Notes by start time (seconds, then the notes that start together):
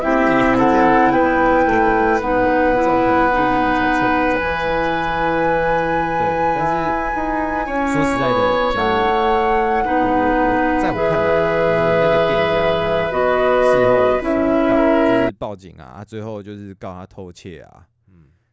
0.00 C4 E4 G4 E5
0.57 A4 F#5
1.11 B3 B4 G5
1.65 A3
2.20 B3 D#4 F#5
2.74 E4
3.32 D#4
4.35 E4 G#5
4.42 E3
6.57 E4
7.14 D#4
7.66 C#4 C#5
8.19 B3
8.75 A3 F#5
9.84 B3 D#4 B4
10.93 E3 G#4 E5
13.11 B3 F#4 D#5
14.20 C#4 E4 E5
14.75 A#4